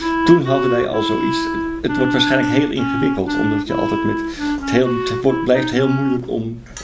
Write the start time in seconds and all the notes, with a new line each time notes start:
0.00 E4
0.42 F#4
0.90 E4
1.85 D4
2.74 C#4
3.24 D4
3.65 E4
4.36 D4
4.58 C#4
4.82 F#4
5.24 E4
5.51 D#4
5.73 C#4